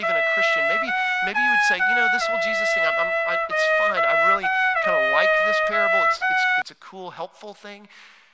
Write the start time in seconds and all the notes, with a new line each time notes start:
0.02 E5
0.86 F#5
1.33 G#5
1.78 F#5
2.20 E5
3.50 D#5
3.95 E5
4.42 F#5
4.75 E5
4.83 D#5
5.71 E5
6.20 F#5